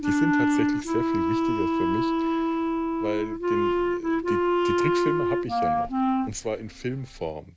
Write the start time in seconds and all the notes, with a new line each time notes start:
0.00 D4
0.84 E4
3.40 F4
4.00 E4
4.23 F4
5.46 A#3
5.87 C4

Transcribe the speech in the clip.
Die sind tatsächlich sehr viel wichtiger für mich, weil den, äh, die, die Trickfilme habe ich ja noch. Und zwar in Filmform.